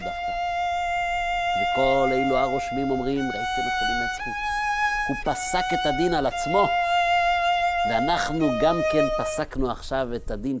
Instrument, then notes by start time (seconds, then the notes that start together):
violin
0.00 F5
3.15 F#5
4.19 G#5
5.25 F#5
6.30 F5
8.39 D#5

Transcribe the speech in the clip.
דווקא. וכל אלו הרושמים אומרים, ראיתם איך הוא לימד זכות. הוא פסק את הדין על עצמו, ואנחנו גם כן פסקנו עכשיו את הדין,